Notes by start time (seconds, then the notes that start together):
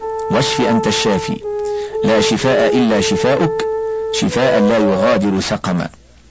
0.00 A4
1.41 G#4
1.90 A4
2.39 G#4
2.85 A4
4.28 B4
4.75 C#5